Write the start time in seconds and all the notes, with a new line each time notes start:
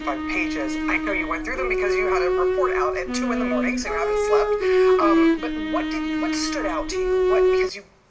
0.00 D#4
1.56 F#4
3.06 B3
3.85 G#4
4.60 F#4
5.00 E4
5.37 D#4
6.91 F#4